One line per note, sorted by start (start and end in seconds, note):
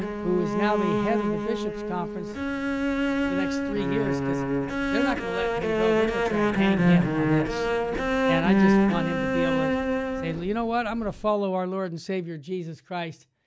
0.00 2.34 G#3
2.35 3.75 C#4
3.75 4.69 C#3
4.69 5.16 C#4
5.19 5.62 A#3
5.62 6.08 A3
6.08 6.30 A#3
6.30 6.54 G#3
6.55 6.77 G3
6.77 7.01 F3
7.03 7.46 D#3
7.46 7.92 A#3
7.98 8.43 C4
8.43 8.90 G3
8.91 10.32 C4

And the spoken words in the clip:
who is now the head of the Bishops' Conference for the next three years, because they're not going to let him go. They're going to try and hang him on this. And I just want him to be able to say, you know what? I'm going to follow our Lord and Savior Jesus Christ